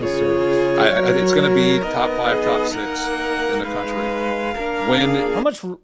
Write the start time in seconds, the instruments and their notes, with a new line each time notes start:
0.00 cello C#3, viola F4, violin G#4 C#5
0.91 cello F#3, viola F#4, violin A#4
1.82 cello B3, viola D#4, violin D#5
2.28 violin G#4
2.71 cello A#3, violin A#4 F#5
3.63 cello G#3, violin B4 F5
4.54 cello A#3, viola D4, violin A#4
5.00 violin G#4